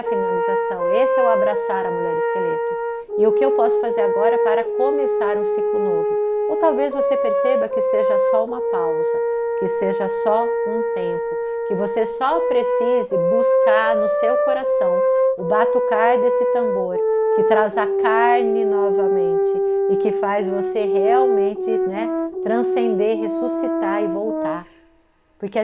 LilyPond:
\new Staff \with { instrumentName = "horn" } { \time 4/4 \tempo 4 = 78 ais'4 c''4 ais'2 | gis'4 ais'4 gis'2~ | gis'4 cis''4 c''4 ais'4~ | ais'1 |
b'4 c''4 d''4 c''4 | b'2 a'4 g'4~ | g'2~ g'8 fis'8 g'4 | fis'8 e'8 fis'4 e'4. dis'8 | }